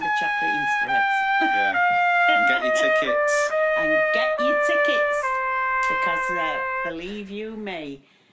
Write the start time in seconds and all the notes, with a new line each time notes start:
0.00 G#5
0.88 G5
1.73 F5
2.60 D#5
3.06 D5
3.50 D#5
4.37 D5
5.22 C5